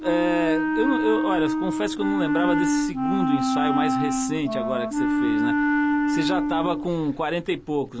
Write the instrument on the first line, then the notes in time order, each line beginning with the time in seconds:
clarinet
0.00 D#4
1.96 D4
2.92 C4
4.43 A3
4.90 D4